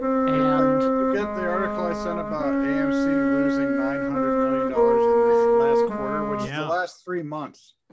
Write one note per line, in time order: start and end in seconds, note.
0.00 1.18 C4
1.18 2.35 G#3
2.37 4.12 C#4
4.12 4.71 C4
4.74 5.88 A#3
5.88 6.47 G#3